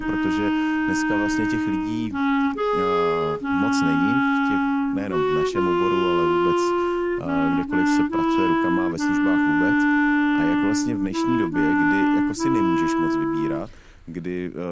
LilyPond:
\new Staff \with { instrumentName = "clarinet" } { \time 4/4 \tempo 4 = 141 dis'1~ | dis'4 cis'4 gis'2 | cis'1 | fis'4 f'2.~ |
f'4 cis'4 d'4 e'4~ | e'4 d'2.~ | d'2 e'4 d'4~ | d'4 e'2. | }